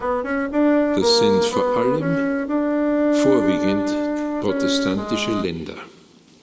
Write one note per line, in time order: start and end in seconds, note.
0.00 0.23 B3
0.23 0.48 C#4
0.52 1.01 D4
1.01 1.50 A#3
1.50 1.99 B3
1.99 2.47 C#4
2.47 4.45 D4
4.46 4.95 C#4
4.95 5.45 G#3